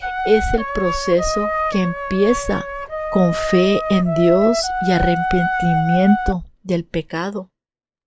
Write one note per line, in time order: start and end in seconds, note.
0.00 0.57 F#5
0.57 1.15 C#5
1.16 1.72 D#5
1.72 2.87 C#5
2.88 4.04 D#5
4.04 4.61 E5
4.61 6.33 F#5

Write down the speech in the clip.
es el proceso que empieza con fe en Dios y arrepentimiento del pecado.